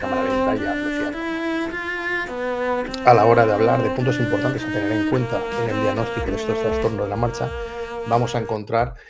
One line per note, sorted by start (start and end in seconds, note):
0.01 0.57 C4
0.57 1.13 D4
1.13 1.70 E4
1.70 2.28 F4
2.28 2.85 B3
2.87 4.00 C4
4.00 4.57 D4
4.57 5.15 D#4
5.16 5.70 A#3
5.70 5.97 C4
5.97 6.25 A#3
6.29 6.86 A3
6.86 8.56 A#3